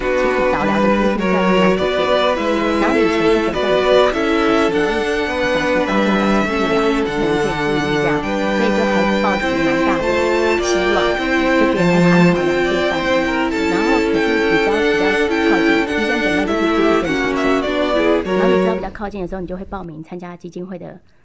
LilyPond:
<<
  \new Staff \with { instrumentName = "violin" } { \time 4/4 \tempo 4 = 102 b'2 cis''4 d''4 | e''2 d''4 e''4 | fis''2 e''2 | fis''2 g''2~ |
g''4 a''4 g''2 | a''4 g''2 a''4 | g''4 fis''4 g''4 fis''4 | e''4 fis''8 e''8 d''4 cis''4 | }
  \new Staff \with { instrumentName = "violin" } { \time 4/4 fis'4 b'4 ais'4 b'4~ | b'4 a'4 b'4 a'4~ | a'4 b'2 a'4~ | a'2 b'2 |
c''2 d''4 c''4~ | c''4. d''8 c''8 ais'8 a'4~ | a'1~ | a'8 g'8 fis'4. gis'8 ais'4 | }
  \new Staff \with { instrumentName = "viola" } { \time 4/4 d'2 fis'2 | e'2 fis'4 e'4 | d'2. cis'4 | d'1 |
e'4 f'2 e'4 | f'2 e'2~ | e'4 d'4 e'4 d'4 | e'4 cis'4 d'8 e'8 fis'4 | }
  \new Staff \with { instrumentName = "cello" } { \time 4/4 b4 g4 fis4 b4 | gis4 a4 b4 cis'4 | d'4 b4 g4 a4 | d2 g2 |
c'4 a4 ais4 c'4 | f4 c'2 cis'4~ | cis'4 d'4 cis'4 d'4 | a4 ais4 b4 fis4 | }
>>